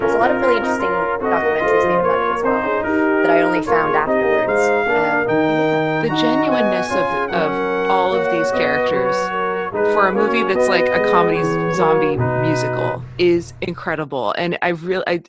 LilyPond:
<<
  \new Staff \with { instrumentName = "trumpet" } { \time 4/4 \tempo 4 = 148 ais'2. dis''4~ | dis''4 cis''4 c''4 ais'4~ | ais'4 cis''4 dis''4 f''4~ | f''4 g''2 ais''4 |
gis''2 fis''2~ | fis''4 dis''4 cis''2 | b'4 cis''4 dis''2 | cis''2 b'2 | }
  \new Staff \with { instrumentName = "horn" } { \time 4/4 f'2 ais'4 a'8 ais'8 | c''4. ais'4 gis'8 g'4~ | g'8. a'16 ais'8 gis'8 g'4 c''4 | ais'2. dis''4~ |
dis''4 cis''8 gis'8 ais'2 | cis''4. b'4. ais'4 | gis'4 fis'2 gis'4~ | gis'4 fis'2. | }
  \new Staff \with { instrumentName = "trombone" } { \time 4/4 cis'8 dis'8 f'8 dis'8 f'4 fis'4 | f'2 dis'2~ | dis'4 f'4 dis'2 | d'4 dis'2 fis'4~ |
fis'4 f'4 cis'2 | fis'1 | dis'4 cis'4 b2~ | b4 ais4 dis'2 | }
  \new Staff \with { instrumentName = "tuba" } { \time 4/4 ais8 c'8 cis'8 c'8 cis'4 c'8 ais8 | a8 f8 ais4 c'8 cis'8 dis'4~ | dis'4 ais4 c'8 ais8 gis4 | ais4 dis2 dis'4 |
b4 cis'4 fis2 | ais4 b4 fis2 | gis4 ais4 b4 gis4 | e4 fis4 b,2 | }
>>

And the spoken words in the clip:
There's a lot of really interesting documentaries made about it as well that i only found afterwards. Um but yeah. The genuineness of of all of these characters for a movie that's like a comedy zombie musical is incredible and i really I,